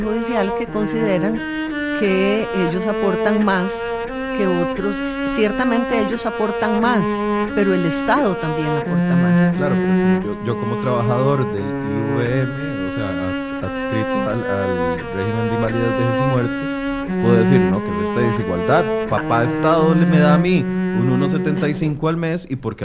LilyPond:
\new Staff \with { instrumentName = "cello" } { \time 4/4 \tempo 4 = 88 ais4 dis4 dis'8 d'8 c'8 ais8 | a4 ais4 c'4 cis'4 | c'4 ais4 gis4 cis'4 | ais4 f4 fis4 gis4~ |
gis4 cis4 cis'2 | c'4 b4 ais4 c'4 | cis'4 fis4 gis4 a4 | dis4 f4 fis2 | }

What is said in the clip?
Judicial que consideran que ellos aportan más que otros. Ciertamente ellos aportan más, pero el Estado también aporta más. Claro, pero como yo, yo como trabajador del IVM, o sea, adscrito al, régimen de invalidez, vejez y muerte, puedo decir, no, que es esta desigualdad. Papá Estado me da a mí un 1,75 al mes y porque